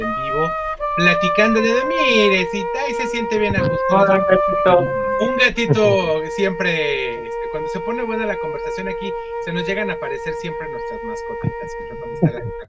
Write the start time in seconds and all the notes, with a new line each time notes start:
0.00 D#5
0.79 D5
1.56 C5
2.36 A#4
3.57 C5
3.97 D5
4.70 C5
5.55 A#4